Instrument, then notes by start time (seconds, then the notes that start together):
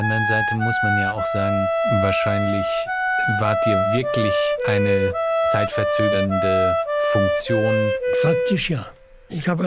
clarinet
0.00 G#5
0.58 F#5
1.16 E5
2.85 F#5
3.42 E5
4.02 D5
4.58 B4
5.12 E5
5.70 D5
6.28 E5
6.85 D5
7.46 C5
8.00 B4